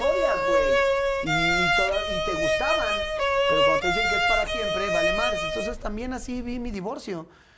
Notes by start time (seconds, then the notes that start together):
0.00 C#5
1.26 F5
1.92 D#5
3.19 C#5
3.81 F5
4.47 D#5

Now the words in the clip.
odias, güey. Y, y toda- y te gustaban. Pero cuando te dicen que es para siempre, vale madres. Entonces también así vi mi divorcio.